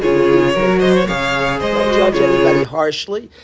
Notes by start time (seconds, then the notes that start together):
0.00 C#3 F4 G#4 C#5
0.53 F#3 F#4 A#4
0.79 C5 D#5
0.96 C#5
1.06 C#3 G#4 C#5 F5
1.59 G#3 C5 D#5
1.86 F#4
2.12 C#3 F4 G#4 C#5